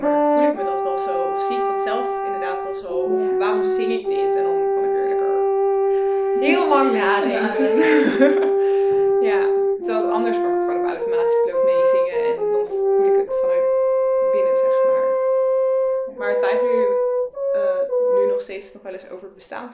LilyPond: \new Staff \with { instrumentName = "horn" } { \time 4/4 \tempo 4 = 104 d'4 g'2.~ | g'4 fis'2 g'4~ | g'1~ | g'4 a'4 g'2~ |
g'4 f'2 ais'4 | c''4 ais'8 gis'8 g'4 c''4~ | c''1 | b'2 cis''4 b'4 | }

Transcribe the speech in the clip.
maar voel ik me dat wel zo? Of zie ik dat zelf inderdaad wel zo? Of Ja. waarom zing ik dit? En dan kan ik weer lekker heel lang nadenken. ja, terwijl anders kan ik het gewoon op automatische piloot meezingen. En dan voel ik het vanuit binnen, zeg maar. Ja. Maar twijfelen jullie eh, nu nog steeds nog wel eens over het bestaan